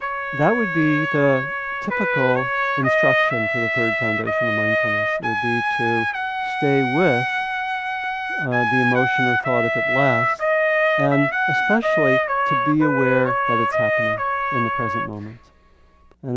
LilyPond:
\new Staff \with { instrumentName = "trumpet" } { \time 4/4 \tempo 4 = 127 cis''1 | b'4 cis''4 dis''4 e''4~ | e''4 dis''2 gis''4~ | gis''4 fis''2.~ |
fis''2 gis''4 fis''4 | e''2 dis''4. e''8 | fis''4 dis''4 cis''4 b'4 | cis''4 dis''4 cis''2 | }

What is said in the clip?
that would be the typical instruction for the third foundation of mindfulness. It would be to stay with uh, the emotion or thought if it lasts, and especially to be aware that it's happening in the present moment. And